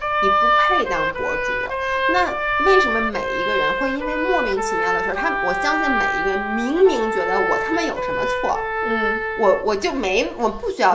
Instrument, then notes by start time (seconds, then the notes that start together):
oboe
0.00 D5
0.84 C5
1.14 B4
1.69 C5
2.26 D5
3.12 C5
3.99 B4
4.56 A4
5.14 G4
6.84 A4
7.95 B4
8.53 A4